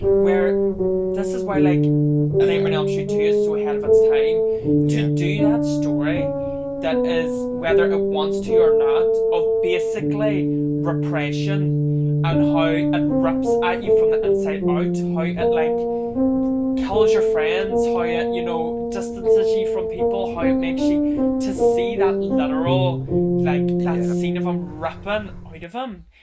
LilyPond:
\new Staff \with { instrumentName = "tuba" } { \time 4/4 \tempo 4 = 78 g4 fis4 d4 g4 | gis4 a4 d4 d'4 | cis'4 b4 g4 a4~ | a4 d2. |
d'4 c'8 ais8 a8 g8 f4 | ais4 c'4 a4 ais4~ | ais4 a4 ais8 c'8 d'8 c'8 | ais8 g8 c'8 c8 f2 | }